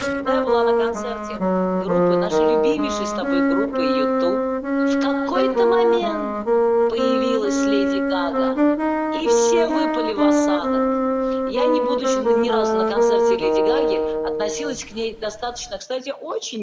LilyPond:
\new Staff \with { instrumentName = "bassoon" } { \time 4/4 \tempo 4 = 130 cis'8 c'8 ais4 gis4 fis4 | f4 dis4 gis4 cis'4 | c'2 cis'4. c'8 | ais4 gis4 ais4 c'4 |
cis'2 c'8 d'8 dis'4 | ais4 dis'4 d'4 c'4~ | c'4 b4 c'8 ais8 a4 | ais4 dis2. | }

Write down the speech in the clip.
Когда я была на концерте группы, нашей любимейшей с тобой группы YouTube, в какой-то момент появилась Леди Гага, и все выпали в осадок. Я, не будучи ни разу на концерте Леди Гаги, относилась к ней достаточно, кстати, очень